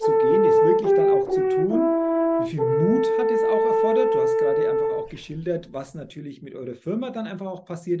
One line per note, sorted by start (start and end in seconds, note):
0.00 0.84 A4
0.84 1.26 G4
1.28 1.69 F#4
1.69 2.54 E4
2.57 5.11 A4